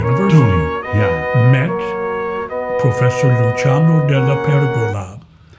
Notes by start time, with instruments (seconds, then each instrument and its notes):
0.00 bassoon A#3, trombone C#4, horn F#4, trumpet C#5
0.82 trombone B3, bassoon B3, trumpet D#5
1.65 trombone F#3, bassoon A#3, trumpet C#5
2.46 trombone B3, bassoon B3, trumpet D#5
4.10 bassoon A#3, trombone C#4, trumpet F#5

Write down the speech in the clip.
University. Toen. Ja. Met professor Luciano della Pergola.